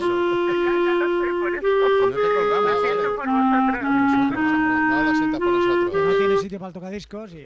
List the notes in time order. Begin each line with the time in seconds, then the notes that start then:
0.00 F4
1.61 G4
2.12 G#4
3.23 C4
3.79 C#4
4.32 D#4
5.37 F4
5.90 G4